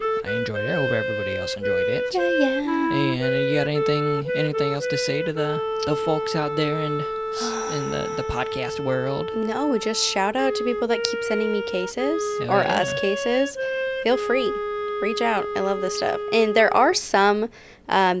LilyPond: \new Staff \with { instrumentName = "clarinet" } { \time 4/4 \tempo 4 = 113 a'8 b'8 c''2 b'4 | c''4 e'4 b'4 a'4 | b'8 a'8 b'4 a'2~ | a'1~ |
a'2.~ a'8 gis'8~ | gis'8 ais'2 gis'4 cis''8~ | cis''4. c''4 gis'4.~ | gis'1 | }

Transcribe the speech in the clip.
I enjoyed it. I hope everybody else enjoyed it. Yeah, yeah. And you got anything anything else to say to the the folks out there in in the the podcast world? No, just shout out to people that keep sending me cases Hell or yeah. us cases. Feel free. Reach out. I love this stuff. And there are some, um,